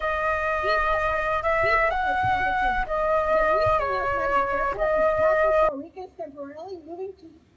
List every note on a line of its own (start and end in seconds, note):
0.00 1.42 D#5
1.42 1.90 E5
1.90 2.85 F#5
2.86 3.79 D#5
3.79 4.74 C#5
4.77 5.69 D#5